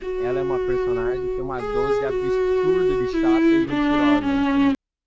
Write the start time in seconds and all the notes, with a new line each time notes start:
0.01 F#4
1.58 G#4
2.09 F#4
3.13 E4
3.70 D4
4.22 C#4